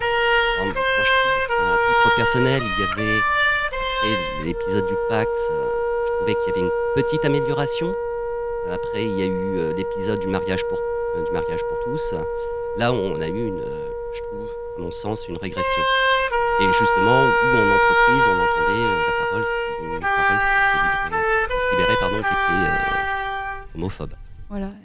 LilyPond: \new Staff \with { instrumentName = "oboe" } { \time 4/4 \tempo 4 = 81 ais'4 c''4 ais'4. dis''8 | d''4 c''4 ais'2~ | ais'1~ | ais'1~ |
ais'1~ | ais'4 c''4 ais'2~ | ais'2. g'4~ | g'8 a'8 b'4 g'2 | }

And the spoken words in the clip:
Alors, moi, je trouve, enfin, à titre personnel, il y avait, après l'épisode du Pax, euh, je trouvais qu'il y avait une petite amélioration. Euh, Après, il y a eu l'épisode du mariage pour, du mariage pour tous. Là, on a eu, une, je trouve, à mon sens, une régression. Et justement, où en entreprise, on entendait la parole, une parole qui se libérait, qui se libérait, pardon, qui était homophobe. Voilà.